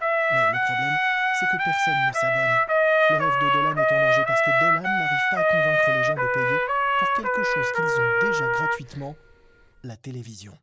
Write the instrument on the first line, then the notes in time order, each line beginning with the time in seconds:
trumpet
0.00 E5
0.53 F#5
1.59 G5
2.14 E5
2.68 D#5
3.19 C#5
3.76 D#5
4.25 E5
4.83 F#5
5.35 D#5
6.16 B4
6.67 C#5
7.23 B4
7.74 A#4